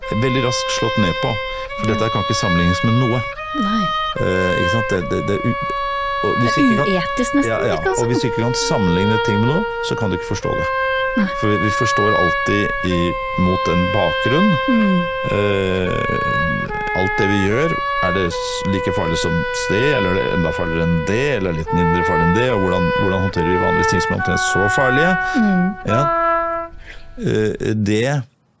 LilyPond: \new Staff \with { instrumentName = "oboe" } { \time 4/4 \tempo 4 = 72 c''2 cis''2 | dis''4 c''4 cis''2~ | cis''4. ais'2~ ais'8~ | ais'8 c''4 cis''2 c''8~ |
c''2. cis''4 | gis'4 cis''4 b'2~ | b'2 a'4 b'4 | a'4 fis'2 e'4 | }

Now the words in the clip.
Veldig raskt slått ned på. For dette kan ikke sammenlignes med noe. Nei. Eh, ikke sant? Det, det, det Det er uetisk nesten, Ja, ja. Og hvis du ikke kan sammenligne ting med noe, så kan du ikke forstå det. Nei. For vi, vi forstår alltid i, mot en bakgrunn. Eh, alt det vi gjør, er det like farlig som det, eller er det enda farligere enn det, eller litt mindre farlig enn det? Og hvordan, hvordan håndterer vi vanligvis ting som er omtrent så farlige? Ja. Eh, det